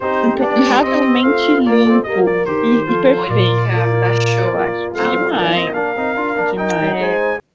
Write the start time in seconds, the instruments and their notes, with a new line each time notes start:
0.00 tuba C4, trombone D#4, horn G4, trumpet C5
0.38 tuba B3, trombone D4, trumpet D5
0.81 trombone C4, tuba C4, trumpet D#5
1.22 tuba A3, horn F4, trumpet F5
1.65 trombone A#3, tuba A#3, trumpet D5
1.83 tuba A3, trombone C4
2.03 tuba G3, trombone A#3, horn A#4, trumpet D#5
2.25 tuba F3, trumpet D5
2.45 tuba D#3, trombone G4, trumpet C5
2.86 tuba F3, trombone F4, horn A4
3.28 tuba A#2, horn A#4, trumpet D5
3.70 trombone A#3, horn F4
4.50 tuba A#3
4.93 tuba A3, trombone C4, trumpet F5
5.32 trombone A#3, tuba A#3, trumpet D5
5.51 trombone C4, trumpet D#5
5.73 trombone D4, horn A#4, trumpet F5
5.96 tuba C4, trombone D#4
6.15 tuba D4, trombone F4
6.35 tuba A#3, trombone D4
6.56 trombone D#4, tuba D#4, trumpet G5
6.81 tuba C#4
6.98 tuba G#3, horn C5, trumpet G#5